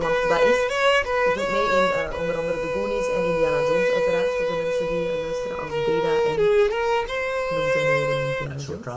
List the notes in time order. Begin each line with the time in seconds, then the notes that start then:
0.01 B4
0.69 C#5
1.04 B4
1.37 C#5
2.11 B4
5.69 A#4
6.37 G#4
6.70 A#4
7.08 C5